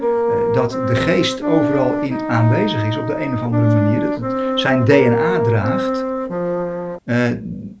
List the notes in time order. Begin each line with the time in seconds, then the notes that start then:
0.00 A#3
0.69 C4
1.40 D4
2.09 D#4
3.50 D4
4.20 C4
4.89 A#3
5.60 C4
6.29 F3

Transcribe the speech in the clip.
eh, dat de geest overal in aanwezig is op de een of andere manier, dat het zijn DNA draagt, eh,